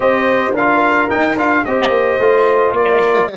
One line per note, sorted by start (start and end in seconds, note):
0.00 0.52 C4
0.00 0.53 G4
0.00 0.54 C5
0.00 0.54 D#5
0.53 1.08 D4
0.53 1.09 F4
0.53 1.64 A#4
0.53 1.09 F5
1.09 1.37 D#4
1.09 1.36 D#4
1.09 1.37 G5
1.36 1.63 D4
1.36 1.64 F4
1.36 1.65 F5
1.65 1.89 C4
1.65 2.20 G4
1.65 2.77 C5
1.65 2.75 D#5
1.89 2.16 A#3
2.19 2.72 A3
2.19 3.29 F4
2.72 3.27 A#3
2.72 3.29 A#4
2.72 3.29 D5